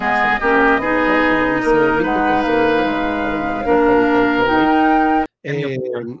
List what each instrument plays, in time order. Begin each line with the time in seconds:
0.00 bassoon G#3, clarinet B3, oboe G#4, flute D#5
0.40 bassoon A#3, clarinet C#4, oboe G4
0.79 bassoon B3, clarinet D#4, oboe G#4
1.62 bassoon A#3, oboe A#4
2.03 bassoon G#3, oboe B4, flute F#5
2.42 bassoon A#3, flute F5
2.84 bassoon G#3
3.64 bassoon A#3, clarinet D4, oboe A#4
4.45 clarinet D#4, bassoon D#4, flute G5